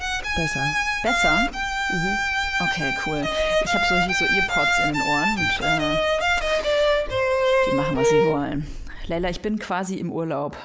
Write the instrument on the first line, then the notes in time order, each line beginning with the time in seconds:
violin
0.00 F#5
0.23 G#5
1.05 F5
1.53 G5
3.22 D#5
3.66 F5
4.08 G5
4.48 F5
4.93 A5
5.36 G5
5.61 F5
5.79 D#5
6.20 F5
6.40 D#5
6.63 D5
7.09 C5
7.95 A#4